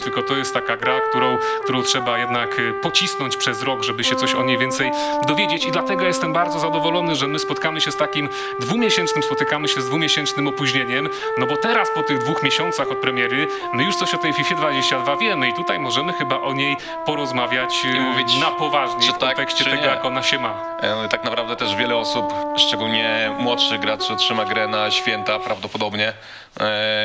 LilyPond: \new Staff \with { instrumentName = "trombone" } { \time 4/4 \tempo 4 = 75 g'4 a'4 g'8 fis'8 g'4~ | g'4 c'4 d'4 c'4 | d'4 g'2 a'4 | g'2 a'2 |
g'4 f'2.~ | f'4 e'4 f'2 | e'2. d'4~ | d'4 cis'4 fis'2 | }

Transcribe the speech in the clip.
tylko to jest taka gra, którą, którą trzeba jednak y, pocisnąć przez rok, żeby się coś o niej więcej dowiedzieć. I dlatego jestem bardzo zadowolony, że my spotkamy się z takim dwumiesięcznym, spotykamy się z dwumiesięcznym opóźnieniem, no bo teraz po tych dwóch miesiącach od premiery my już coś o tej FIFA 22 wiemy i tutaj możemy chyba o niej porozmawiać y, mówić, na poważnie w tak, kontekście czy tego, nie. jak ona się ma. Tak naprawdę też wiele osób, szczególnie młodszych graczy, otrzyma grę na święta prawdopodobnie,